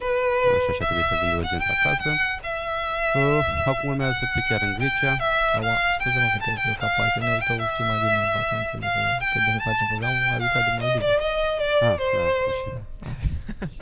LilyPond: \new Staff \with { instrumentName = "violin" } { \time 4/4 \tempo 4 = 150 b'2 e''4. fis''8 | g''4 fis''4 e''2~ | e''2 fis''2 | g''4 e''4 f''4 g''4 |
a''8 g''8 f''4 e''8 g''8 e''4~ | e''2 f''4 g''4 | a''4 g''4 f''4 dis''8 d''8 | dis''4 d''4 c''2 | }